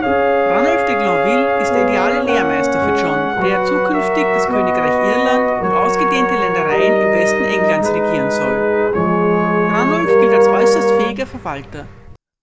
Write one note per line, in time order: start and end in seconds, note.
0.00 1.70 C#4
0.00 2.25 G#4
0.00 3.33 C#5
0.00 2.24 F5
1.70 2.25 B3
2.25 2.81 A#3
2.25 3.36 C#4
2.25 3.93 F#5
2.81 3.36 G#3
3.37 4.47 F#3
3.37 6.69 F#4
3.37 3.93 B4
3.93 4.48 A#4
3.93 4.49 E5
4.47 5.59 B3
4.47 5.59 B4
4.47 5.62 D#5
5.59 6.69 F#3
5.59 7.81 A#4
5.59 6.70 C#5
6.69 7.79 G3
6.69 8.91 D#4
6.69 7.81 D#5
7.79 8.91 G#3
7.79 10.03 G#4
7.79 8.94 B4
8.94 10.03 F3
8.94 10.04 G#3
8.94 11.16 C#5
10.03 11.15 G3
10.03 11.15 A#3
10.03 11.14 A#4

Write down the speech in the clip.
Ranulf de Glanville ist der ideale Lehrmeister für John, der zukünftig das Königreich Irland und ausgedehnte Ländereien im Westen Englands regieren soll. Ranulf gilt als äußerst fähiger Verwalter.